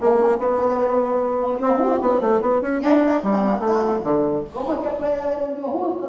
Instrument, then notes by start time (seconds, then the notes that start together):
bassoon
0.00 A#3
0.38 B3
1.61 C4
2.00 B3
2.21 A3
2.41 B3
2.61 C#4
2.82 D4
3.22 G3
3.59 A3
4.03 D3